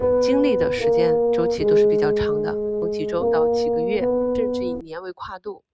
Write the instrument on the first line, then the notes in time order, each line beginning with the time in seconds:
tuba
0.00 B3
0.79 A#3
1.59 G#3
3.20 A#3
3.99 B3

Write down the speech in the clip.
经历的时间周期都是比较长的，从几周到几个月，甚至以年为跨度。